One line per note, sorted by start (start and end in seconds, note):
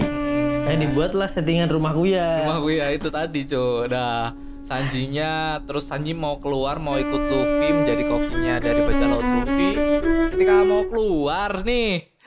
0.00 1.10 D4
1.10 6.90 C#4
6.90 8.31 D4
8.32 8.60 E4
8.62 8.89 D4
8.89 9.18 C#4
9.19 9.46 B3
9.46 9.74 C#4
9.74 10.02 D4
10.02 10.31 E4
10.32 10.88 F#4